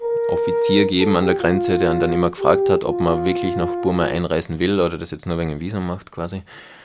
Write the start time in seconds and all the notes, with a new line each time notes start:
0.00 A#4
0.97 A4
1.21 G4
1.39 F4
2.37 G4
2.84 F4